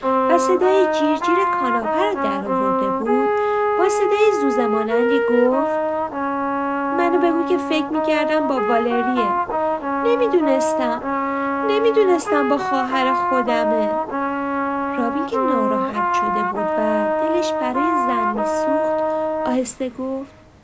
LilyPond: \new Staff \with { instrumentName = "trombone" } { \time 4/4 \tempo 4 = 98 c'4 dis'4 f'4 dis'8 cis'8 | c'4 gis'2. | ais'4 dis'4 cis'2~ | cis'4 dis'4 gis'8 fis'8 f'8 dis'8 |
cis'4 dis'4 cis'2 | gis'8 fis'8 f'4 dis'4 cis'4~ | cis'4 c'4 f'4 dis'4~ | dis'4 f'4 dis'2 | }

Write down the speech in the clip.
و صدای جیرجیر کاناپه را در آورده بود. با صدای زوزمانندی گفت منو بگو که فکر می‌کردم با والریه. نمی‌دونستم. نمی‌دونستم با خواهر خودمه. رابین که ناراحت شده بود و دلش برای زن میسوخت آهسته گفت